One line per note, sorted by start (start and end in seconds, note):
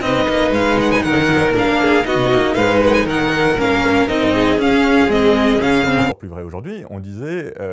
0.00 0.26 C4
0.00 1.54 D#4
0.00 1.04 B4
0.00 0.51 D#5
0.28 0.50 A#3
0.50 1.01 G#3
0.50 0.79 F5
0.80 0.91 F#5
0.91 1.02 G#5
1.02 1.53 D#3
1.02 1.80 A#4
1.02 1.53 F#5
1.53 2.04 A#3
1.53 2.03 D4
1.53 2.05 F5
1.81 2.06 G#4
2.03 2.30 B3
2.03 3.55 D#4
2.03 2.55 F#4
2.03 2.54 D#5
2.30 2.55 A#3
2.54 3.06 G#3
2.54 3.06 B4
2.54 2.79 F5
2.86 2.93 F#5
2.93 3.05 G#5
3.06 3.57 D#3
3.06 4.33 A#4
3.06 3.60 F#5
3.57 4.08 A#3
3.57 4.08 C#4
3.57 4.08 F5
4.08 4.58 C4
4.08 4.58 D#4
4.08 4.59 D#5
4.33 6.11 G#4
4.58 5.07 C#4
4.58 5.09 C#4
4.58 5.10 F5
5.07 5.58 G#3
5.07 5.59 C4
5.07 5.61 D#5
5.59 6.12 C#3
5.59 5.85 C#4
5.59 6.12 F5
5.85 6.10 C4